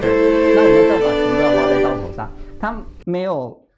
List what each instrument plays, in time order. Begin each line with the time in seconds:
0.00 cello A3, viola E4, violin A4 C5
0.99 cello B3, viola D4, violin D5
1.50 violin G4